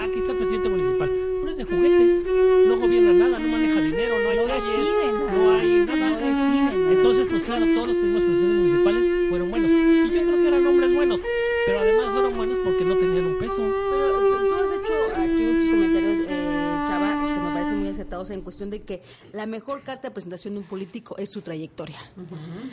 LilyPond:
\new Staff \with { instrumentName = "viola" } { \time 4/4 \tempo 4 = 107 fis'2. f'4 | fis'4 f'4 dis'4 ais'4 | gis'4. fis'8 f'8 dis'8 cis'4 | fis'4 e'16 ais16 e'8 f'2~ |
f'4 e'4 f'2 | ais'4 a'8 g'8 fis'2 | g'2~ g'8 a'8 e'4~ | e'4 d'2. | }